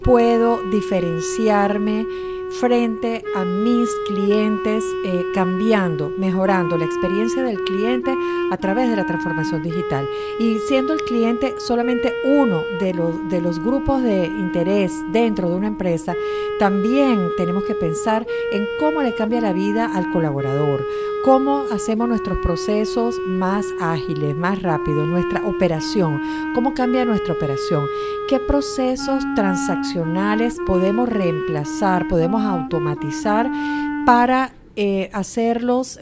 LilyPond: \new Staff \with { instrumentName = "clarinet" } { \time 4/4 \tempo 4 = 56 fis'2. gis'4 | fis'2 f'4 fis'8 f'8 | dis'4 gis'2 ais'4 | dis'2. gis'4~ |
gis'4 ais'4 dis'4 gis'4~ | gis'8 fis'2~ fis'8 f'4 | dis'4 gis'2 cis'4 | dis'8 f'8 fis'8 dis'8 c'8 f'16 dis'16 d'4 | }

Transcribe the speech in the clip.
puedo diferenciarme frente a mis clientes, eh, cambiando, mejorando la experiencia del cliente a través de la transformación digital. Y siendo el cliente solamente uno de los, de los grupos de interés dentro de una empresa, también tenemos que pensar en cómo le cambia la vida al colaborador, cómo hacemos nuestros procesos más ágiles, más rápidos, nuestra operación, cómo cambia nuestra operación, qué procesos transaccionales podemos reemplazar, podemos automatizar para eh, hacerlos